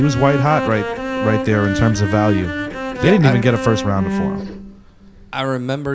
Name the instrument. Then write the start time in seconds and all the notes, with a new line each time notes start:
cello
0.00 C#4
0.47 C4
0.71 A#3
0.96 C4
1.49 D4
1.94 D#4
2.45 D4
2.73 C4
2.96 B3
3.23 G3
3.42 C4
3.96 G3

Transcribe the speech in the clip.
was white hot right right there in terms of value. They Yeah, didn't I- even get a first rounder for him. I remember